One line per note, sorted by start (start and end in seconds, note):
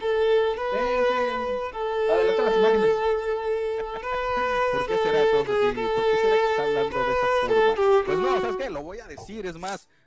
0.00 0.57 A4
0.57 1.72 B4
1.72 4.02 A4
4.02 4.87 B4
4.87 5.45 A4
5.45 5.74 G#4
5.75 6.90 A4
6.92 7.48 B4
7.48 7.76 A4
7.76 8.05 G4
8.06 8.64 F#4